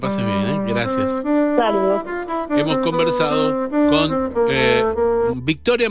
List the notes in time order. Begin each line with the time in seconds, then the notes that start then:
0.02 G3
0.82 C4
1.23 D4
1.63 E4
2.05 F4
2.27 E4
2.48 D4
2.68 C4
2.90 B3
3.28 C4
3.71 D4
4.08 C4
4.34 A#3
4.54 A3
4.94 A#3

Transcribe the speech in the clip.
pases bien, ¿eh? Gracias. Hemos conversado con eh, Victoria